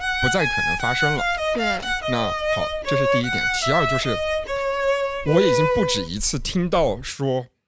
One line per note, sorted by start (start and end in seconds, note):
0.00 0.39 F#5
0.39 0.79 G#5
0.79 1.18 F#5
1.18 1.37 F5
1.37 1.57 D#5
1.58 1.78 F5
1.82 2.01 F#5
2.01 2.82 D#5
2.85 3.23 C#5
3.23 3.61 F#5
3.61 4.02 E5
4.03 4.44 D#5
4.47 5.25 C#5
5.25 6.06 B4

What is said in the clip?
不再可能发生了。对，那好，这是第一点。其二就是，我已经不止一次听到说，